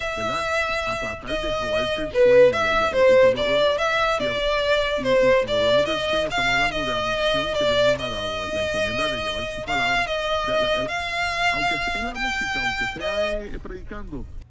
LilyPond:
\new Staff \with { instrumentName = "violin" } { \time 4/4 \tempo 4 = 143 e''2. dis''4~ | dis''4 b'4 e''4 c''4 | d''4 e''4 d''2 | c''4 d''4 dis''4 f''4 |
dis''2 d''4 dis''4~ | dis''2. f''4 | dis''2 f''2~ | f''4 g''2 dis''4 | }